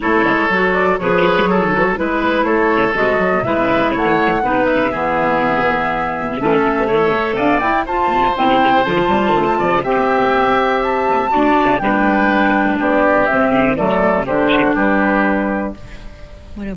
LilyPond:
<<
  \new Staff \with { instrumentName = "flute" } { \time 4/4 \tempo 4 = 122 cis''4. d''8 cis''2 | b'4 cis''4 dis''4 e''4 | fis''4. e''2~ e''8~ | e''2. f''8 g''8 |
a''4 g''4 a''2 | g''2 a''2 | g''2 d''4 e''4 | d''4 c''4 b'2 | }
  \new Staff \with { instrumentName = "oboe" } { \time 4/4 a'2 b'4 a'4 | b'4 a'2 b'4 | cis''4 b'4 gis'2~ | gis'4 a'4 cis''4 d''4 |
c''2.~ c''8 d''8 | e''2. d''4 | b'2 g'2 | a'4 g'8 fis'8 g'2 | }
  \new Staff \with { instrumentName = "clarinet" } { \time 4/4 e'4 fis'4 gis'4. fis'8 | e'2 fis'4 e'4~ | e'4 dis'4 b2~ | b4 cis'4 a'4. e'8 |
f'4 e'4 f'2 | g'2. fis'4 | d'2. c'4 | a4 d'2. | }
  \new Staff \with { instrumentName = "bassoon" } { \time 4/4 a8 gis8 fis4 f4 fis4 | gis4 a4 gis8 fis8 gis4 | a4 b4 e2~ | e4 a2 d'8 e'8 |
f'4 c'4 f8 g8 a8 f8 | c'2. d'4 | g2 b4 c'4 | fis4 d4 g2 | }
>>